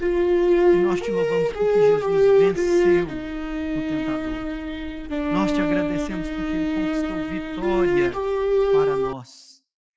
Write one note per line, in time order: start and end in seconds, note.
0.00 1.01 F4
1.01 1.52 A#4
1.54 2.01 G#4
2.01 2.52 G4
2.55 3.06 F4
3.06 5.09 D#4
5.09 6.10 D4
6.10 7.61 D#4
7.61 8.12 F4
8.13 9.13 G4